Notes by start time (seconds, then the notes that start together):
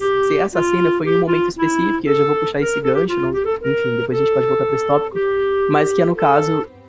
0.00 G4
0.52 F4
1.03 G4
1.25 F4
1.55 E4
2.02 A4
2.59 A#4
2.82 A4
2.94 G4
3.07 F4
3.32 G4
3.45 A4
3.60 A#4
4.09 A4
5.12 G4
6.14 A4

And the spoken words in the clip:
ser assassina, foi em um momento específico, e eu já vou puxar esse gancho, não, enfim, depois a gente pode voltar para esse tópico, mas que é no caso,